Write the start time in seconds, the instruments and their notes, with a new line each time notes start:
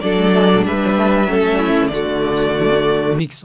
0.00 cello F#3, viola D4, violin A4 D5
0.65 cello G3, violin B4 E5
1.27 cello A3, viola C#4, violin A4
1.58 violin E4
1.87 cello D3, viola A3, violin F#4 D5